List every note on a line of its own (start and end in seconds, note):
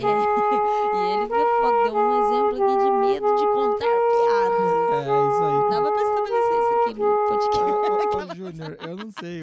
0.01 1.27 G#4
1.29 1.90 A#4
1.90 2.53 G#4
2.53 3.17 G4
3.18 3.80 G#4
3.80 5.03 A#4
5.03 6.28 G#4
6.28 6.91 A#4
6.96 8.21 G#4